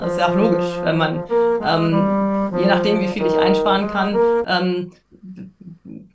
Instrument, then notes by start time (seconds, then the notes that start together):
bassoon
0.01 F3
1.28 A#3
1.59 G#3
1.90 G3
2.51 F3
3.18 D#3
3.79 G#3
4.12 A#3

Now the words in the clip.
Das ist ja auch logisch, wenn man, ähm, je nachdem, wie viel ich einsparen kann, ähm,